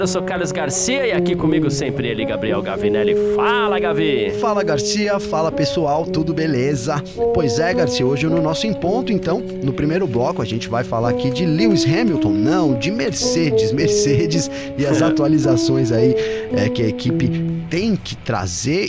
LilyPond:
\new Staff \with { instrumentName = "tuba" } { \time 4/4 \tempo 4 = 109 fis2 f8 dis8 cis4 | cis'8 fis8 gis2.~ | gis2 cis'4 fis4~ | fis4 ais4 b4 cis'4 |
fis1 | b4 e'4 dis'4 cis'4 | b8 a8 gis4 cis'4 dis'4 | e'4 a4 b4 e4 | }